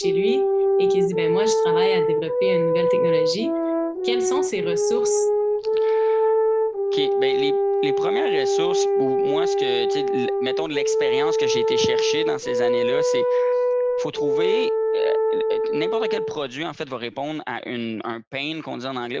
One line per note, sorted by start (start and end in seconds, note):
0.00 1.11 G4
1.11 2.24 A4
2.26 3.38 B4
3.38 3.94 E4
3.94 4.51 F#4
4.53 5.62 G#4
5.62 6.73 A4
6.73 10.69 G4
10.71 12.41 A4
12.43 14.13 B4
14.14 16.40 A4